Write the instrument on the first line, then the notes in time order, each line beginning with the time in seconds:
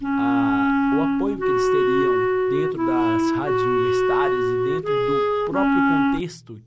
clarinet
0.00 C#4
1.37 F#4
2.74 E4
3.43 F#4
4.82 G#4
5.50 C#4